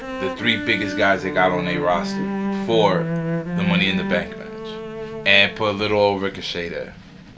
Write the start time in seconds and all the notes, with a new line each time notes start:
0.00 C4
0.38 D4
1.13 D3
1.91 G3
2.69 E3
3.45 F3
3.88 G3
4.23 A3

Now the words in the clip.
the three biggest guys they got on their roster for the Money in the Bank match, and put a little old Ricochet there.